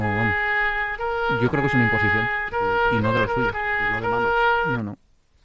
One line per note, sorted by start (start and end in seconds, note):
0.00 0.98 G#4
0.98 1.49 A#4
1.53 2.52 G#4
2.52 3.02 A#4
3.02 3.27 C5
3.27 3.52 A#4
3.53 4.02 G#4
4.02 4.78 A#4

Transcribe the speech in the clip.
vamos. Yo creo que es una imposición. Es una Y no de los suyos. Y no de manos. No, no.